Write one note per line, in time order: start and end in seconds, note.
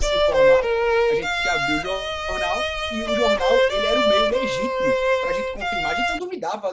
0.02 0.32 D5
0.32 0.61 C5
0.61 1.22 A#4
1.22 1.84 F5
1.84 3.07 D#5
3.07 3.38 D5
3.39 3.69 C5
3.69 4.31 D5
4.32 5.56 C5
5.60 6.19 F5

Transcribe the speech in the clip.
se informar, a gente abria o jornal e o jornal ele era o meio legítimo para a gente confirmar. A gente não duvidava